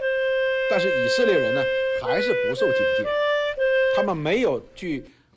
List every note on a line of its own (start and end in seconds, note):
0.00 2.03 C5
2.04 2.55 B4
2.56 3.04 C5
3.04 3.55 D5
3.56 4.07 C5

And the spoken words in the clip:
但是以色列人呢，还是不受警戒，他们没有去